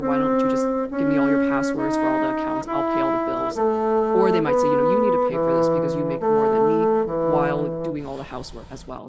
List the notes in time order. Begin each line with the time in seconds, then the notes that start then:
0.00 C4
0.90 C#4
1.76 D#4
2.66 E4
3.55 A3
4.44 B3
5.31 E3
6.19 A3
7.05 E3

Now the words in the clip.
Why don't you just give me all your passwords for all the accounts? I'll pay all the bills. Or they might say, you know, you need to pay for this because you make more than me while doing all the housework as well.